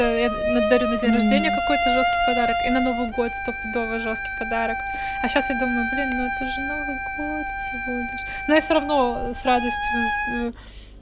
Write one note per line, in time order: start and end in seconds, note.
0.00 1.03 D#5
1.03 3.11 F5
3.11 9.42 G5
9.44 10.49 G#5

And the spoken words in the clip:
э, я дарю на день рождения какой-то жесткий подарок, и на Новый год стопудово жесткий подарок. А сейчас я думаю, блин, ну это же Новый год всего лишь. Но я все равно с радостью э,